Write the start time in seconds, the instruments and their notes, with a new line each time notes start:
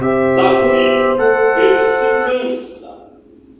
0.00 tuba C4, trombone G4, horn C5, trumpet E5
0.61 tuba B3
1.17 tuba A3, trombone A4, trumpet F#5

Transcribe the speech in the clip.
Davi, ele se cansa.